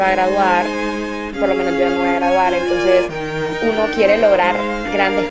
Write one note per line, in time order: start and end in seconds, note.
0.00 1.32 G#3
0.00 1.34 D#4
0.00 1.32 C5
0.00 1.32 G#5
1.32 2.65 C#4
1.32 2.43 C#4
1.32 2.20 G#4
1.32 2.20 F5
2.20 2.42 C#5
2.20 3.09 G#5
2.43 3.09 F4
2.43 2.66 C5
2.66 3.09 A#3
2.66 3.09 D5
3.09 3.51 D#3
3.09 4.85 D#4
3.09 3.97 A#4
3.09 4.41 G5
3.51 3.74 D#4
3.75 3.95 D4
3.95 4.17 C4
3.95 4.87 C5
4.20 4.41 A#3
4.41 4.85 G#3
4.41 5.29 F5
4.85 5.29 A#3
4.85 5.29 D4
4.85 5.29 A#4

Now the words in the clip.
va a graduar, por lo menos yo ya me voy a graduar, entonces uno quiere lograr grandes